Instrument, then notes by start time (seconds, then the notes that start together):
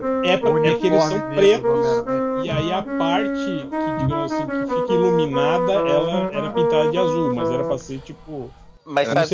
bassoon
0.00 C4
0.40 A#3
0.79 D#4
1.62 A#3
2.05 C4
2.46 G#3
2.84 C#4
3.71 D#4
4.09 E4
4.29 D#4
4.47 C#4
4.68 B3
4.86 A#3
5.31 B3
5.73 E3
6.10 F#3
6.33 G#3
6.53 A#3
6.94 B3
7.36 E3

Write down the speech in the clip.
é, pra, é que eles são pretos. E aí a parte que, digamos assim, que fica iluminada, ela era pintada de azul, mas era pra ser tipo. Mas é